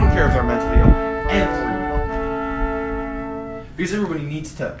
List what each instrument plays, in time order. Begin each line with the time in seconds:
0.00 clarinet D4, bassoon D4, oboe A4, flute F#5
0.40 bassoon A3, clarinet C#4, flute E5
1.23 bassoon D3, clarinet D4, flute F#5
1.43 bassoon E3
1.68 bassoon F#3
1.87 bassoon D3
2.03 bassoon A3, clarinet C#4, flute E5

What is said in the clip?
don't care if they're mentally ill. Everyone. Because everybody needs to